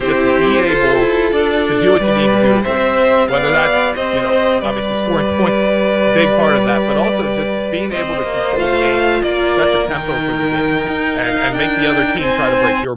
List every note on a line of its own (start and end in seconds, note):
0.00 0.65 C4
0.00 0.67 E4
0.00 0.66 G4
0.00 1.31 C5
0.65 0.98 F4
0.65 1.97 F4
0.65 1.99 A4
0.98 1.31 E4
1.31 1.97 D4
1.31 2.63 D5
1.97 2.65 G3
1.97 8.54 G4
1.97 2.62 B4
2.62 3.28 C4
2.62 3.28 C5
2.62 3.28 E5
3.28 3.94 B3
3.28 3.95 D5
3.28 3.94 F5
3.95 4.61 C4
3.95 4.60 C5
3.95 4.60 D#5
4.60 7.91 G3
4.60 7.90 B4
4.60 7.90 D5
7.90 8.23 C4
7.90 9.22 C5
7.90 8.56 D#5
8.23 8.55 A#3
8.54 9.21 A3
8.54 9.86 F4
8.54 9.21 F5
9.21 9.88 A#3
9.21 12.20 A#4
9.21 9.87 D5
9.88 10.87 D#3
9.88 12.85 D#4
9.88 11.23 G5
10.87 11.50 D#4
11.23 11.54 F5
11.50 12.16 D4
11.50 12.20 G5
12.18 12.84 C4
12.18 12.85 C5
12.18 12.85 G#5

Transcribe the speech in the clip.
just be able to do what you need to do to win. Whether that's you know obviously scoring points, big part of that, but also just being able to control the game, set the tempo for the game, and and make the other team try to break your